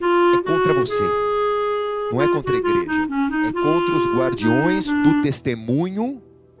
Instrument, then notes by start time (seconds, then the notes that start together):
clarinet
0.00 F4
0.43 F#4
0.87 G#4
2.16 F4
2.43 F#4
2.62 F4
2.85 D#4
3.07 C#4
3.29 D#4
3.53 F4
4.38 D#4
4.83 D4